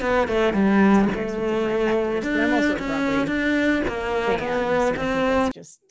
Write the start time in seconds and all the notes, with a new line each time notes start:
0.00 B3
0.28 A3
0.53 G3
1.14 A3
2.22 D4
2.78 C#4
3.27 D4
3.87 A#3
4.39 B3
4.96 C4